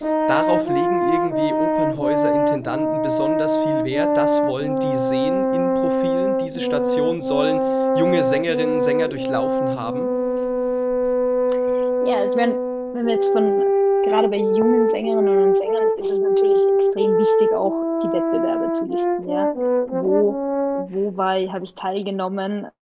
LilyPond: \new Staff \with { instrumentName = "horn" } { \time 4/4 \tempo 4 = 92 dis'4 f'4 dis'4 d'4 | dis'2 d'4 c'4~ | c'2 b4 c'4~ | c'4 b4 c'4 b4~ |
b1 | g'2 a'4 g'4 | a'8 g'4. a'4 e'4~ | e'4 f'8 d'8 b8 c'16 d'16 cis'4 | }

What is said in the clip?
darauf legen irgendwie Opernhäuser, Intendanten besonders viel Wert. Das wollen die sehen in Profilen. Diese Station sollen junge Sängerinnen, Sänger durchlaufen haben. Ja, also wenn, wenn wir jetzt von gerade bei jungen Sängerinnen und Sängern ist es natürlich extrem wichtig, auch die Wettbewerbe zu listen. Ja, wo wo habe ich teilgenommen?